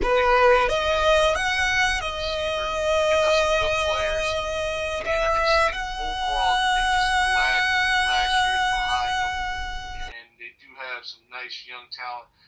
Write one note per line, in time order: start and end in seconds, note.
0.02 0.68 B4
0.68 1.35 D#5
1.35 2.00 F#5
2.00 5.04 D#5
5.05 5.72 E5
5.72 10.10 F#5